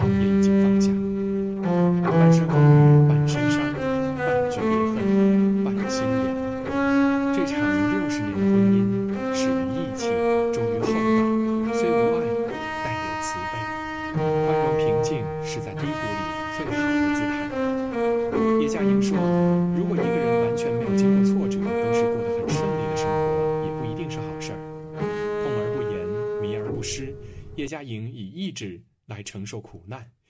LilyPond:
\new Staff \with { instrumentName = "double bass" } { \time 4/4 \tempo 4 = 72 g2 f8 e8 d4 | d'8 c'8 b8 a8 g4 c'4 | cis'4 d'4 g4 c'4 | ais4 a4 ais4 dis'4~ |
dis'4 dis2 dis'4 | d'4 c'8 ais8 a8 g8 f4 | ais4 g4 ais4 dis4~ | dis2 gis2 | }